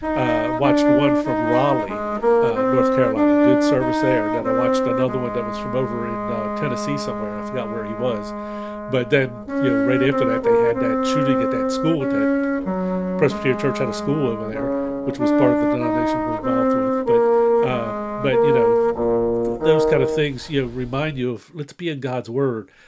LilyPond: \new Staff \with { instrumentName = "bassoon" } { \time 4/4 \tempo 4 = 95 dis'4 d'4 dis'4 gis8 ais8 | c'4 d'4 dis'4 c'4 | gis1~ | gis2. cis'4 |
c'8 ais8 c'2 cis'4 | fis4 gis2 cis4 | d'4 dis'4 c'4 ais4 | gis4 ais4 ais,4 dis4 | }